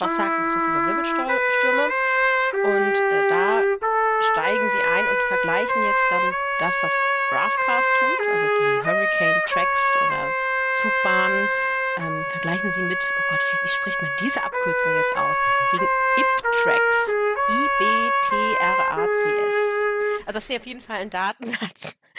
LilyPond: \new Staff \with { instrumentName = "trumpet" } { \time 4/4 \tempo 4 = 95 e'2 b'4 c''4 | g'2 a'4 b'4~ | b'4 c''4 cis''2 | c''4 gis'4 dis''4 cis''4 |
c''2. cis''4~ | cis''2. b'4 | cis''4 c''4 ais'4 gis'8 cis''8~ | cis''4 c''4 gis'2 | }